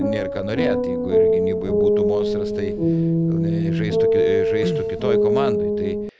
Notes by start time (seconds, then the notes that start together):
0.00 C#4
0.56 B3
1.09 A3
1.67 G#3
2.77 E3
3.90 A3
4.99 G#3